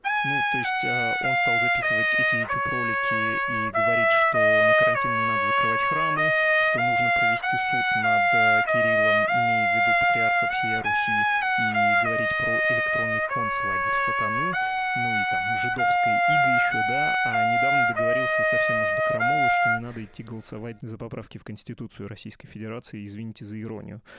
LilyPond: \new Staff \with { instrumentName = "trumpet" } { \time 4/4 \tempo 4 = 97 gis''4 fis''4 f''4 dis''4 | cis''2 e''4 dis''4 | cis''2 dis''4 f''4 | fis''4 f''4 dis''4 f''4~ |
f''4 fis''8 gis''4 fis''8 f''8 dis''8~ | dis''4. cis''2 fis''8~ | fis''4. f''4. fis''4 | f''4 dis''2 f''4 | }